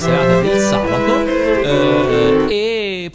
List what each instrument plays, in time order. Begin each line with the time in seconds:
0.00 cello E3, viola G4, violin C5 E5
0.20 cello F3
0.42 cello G3, violin B4 D5
0.82 cello G#3, viola E4, violin E5
1.25 cello A3, violin C5
1.45 violin A4
1.55 violin G4
1.65 cello D3, viola D4, violin F#4 B4
2.08 cello D#3, viola C4, violin A4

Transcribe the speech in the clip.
serata del sabato, eh, e